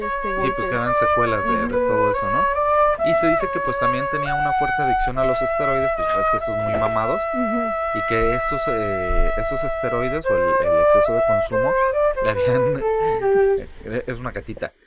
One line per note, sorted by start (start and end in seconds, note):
0.01 0.85 C#5
0.85 1.25 D5
1.25 1.68 C#5
1.71 2.13 B4
2.13 2.54 C#5
2.54 2.96 D5
2.98 3.39 E5
3.39 4.24 C#5
4.24 5.09 F#5
5.15 5.96 E5
5.96 6.38 D#5
6.39 10.22 E5
10.24 10.63 C5
10.63 11.04 D5
11.04 11.47 E5
11.51 11.92 C5
11.92 12.13 D5
12.15 12.34 C5
12.34 12.76 B4
12.79 13.20 A4
13.20 13.63 G4